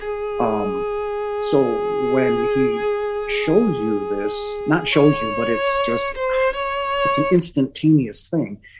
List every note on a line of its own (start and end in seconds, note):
0.00 4.91 G#4
4.91 6.14 C#5
6.15 6.53 C5
6.53 7.35 C#5